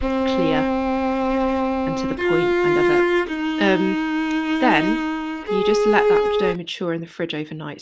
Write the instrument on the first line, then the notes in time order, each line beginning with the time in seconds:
violin
0.01 C4
2.17 F4
3.27 D#4
5.46 G#4